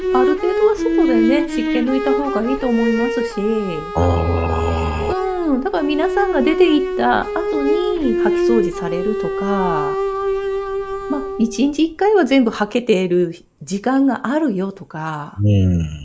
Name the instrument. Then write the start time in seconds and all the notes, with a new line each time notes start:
viola
0.00 F#4
0.38 G#4
0.77 E4
1.47 D#4
1.87 G#4
2.25 G4
2.44 G#4
2.60 A#4
3.31 G#4
5.76 F#4
7.22 G#4
8.02 F4
8.72 G4